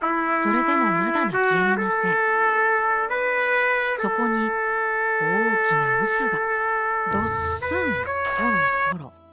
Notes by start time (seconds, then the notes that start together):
0.01 E4
1.32 F#4
1.77 A4
3.09 B4
3.98 A4
7.61 B4
8.06 C#5